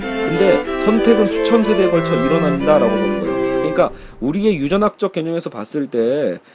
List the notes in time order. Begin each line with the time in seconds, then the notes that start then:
0.00 A3 C4 A4 F5
0.31 B3 D4
0.64 C4 E4 G4 E5
0.95 B3 D5
1.28 A3 A4 C5
1.62 F4 B4 D5
1.77 C5
1.92 E3 G4 E5
2.28 F3
2.59 G3 F4 B4 D5
2.73 E4
2.90 F4
3.21 C3 E4 G4 C5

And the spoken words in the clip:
근데 선택은 수천 세대에 걸쳐 일어난다라고 보는 거예요. 그러니까 우리의 유전학적 개념에서 봤을 때